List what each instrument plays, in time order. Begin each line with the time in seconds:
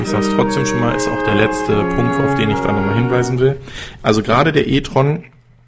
0.00 double bass G3, clarinet D#4, oboe D#5
0.07 flute A#4
0.45 oboe C#5
0.84 double bass G#3, flute G#4, oboe C5
1.30 double bass F#3
1.69 double bass F3, clarinet C#4, oboe C#5
2.12 double bass C#3
2.50 double bass F#3, oboe A#4
2.95 flute F#4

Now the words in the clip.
Ich sage es trotzdem schon mal, ist auch der letzte Punkt, auf den ich dann nochmal hinweisen will. Also gerade der e-tron